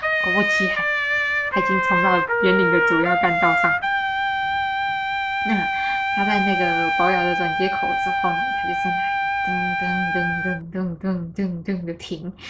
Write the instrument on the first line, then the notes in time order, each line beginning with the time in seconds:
trumpet
0.01 D#5
0.75 D5
1.52 C5
2.28 A#4
3.04 F5
3.81 G5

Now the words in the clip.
果不其然，他已经冲到园林的主要干道上了。那他在那个保雅的转接口之后呢，他就在那里噔噔噔噔噔噔噔噔的停，